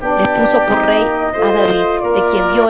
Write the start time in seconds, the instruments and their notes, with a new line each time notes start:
0.00 tuba B3, saxophone D4, oboe G4, flute D5
0.68 tuba C4, saxophone D#4, flute D#5
0.99 tuba A#3
1.32 tuba A3, saxophone F4, oboe C5
2.00 tuba A#3, oboe A#4, flute D5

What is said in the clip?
les puso por rey a David, de quien dio